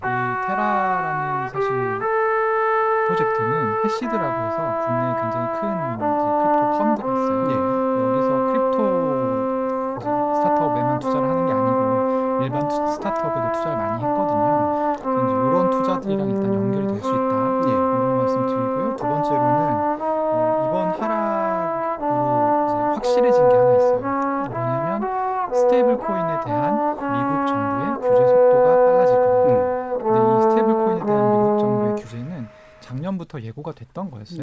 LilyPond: \new Staff \with { instrumentName = "trombone" } { \time 4/4 \tempo 4 = 60 fis'4. g'8 a'2 | e'2 d'4 c'4~ | c'2 d'4 c'4~ | c'8 d'8 e'4 d'4 c'4 |
g4 c'2 d'4 | dis'4 e'4 d'4 b4 | cis'8 e'8 fis'8 b8 e'8 d'8 cis'4 | b2 a4 gis4 | }